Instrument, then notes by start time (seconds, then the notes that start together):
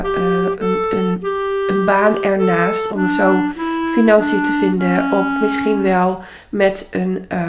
clarinet
0.02 G4
0.58 A4
1.21 G4
2.36 A4
2.94 D4
3.55 E4
4.16 D4
4.76 C#4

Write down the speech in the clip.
een, een, een baan ernaast om zo financiën te vinden. Op misschien wel met een,